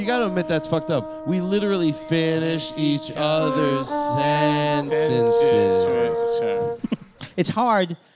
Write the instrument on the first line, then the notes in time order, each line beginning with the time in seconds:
trombone
0.00 D#4
3.37 C4
3.88 D4
4.85 A#3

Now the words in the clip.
Is that crazy? It you got to admit that's fucked up. We literally finish each other's sentences. Sure. It's hard